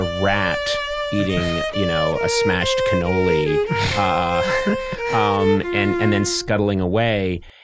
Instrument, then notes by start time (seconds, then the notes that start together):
violin
0.00 D5
1.28 D#5
1.73 D5
2.13 A#4
2.60 C5
3.04 A#4
3.45 G#4
3.66 A#4
3.90 C5
4.96 A#4
5.38 A4
5.63 F4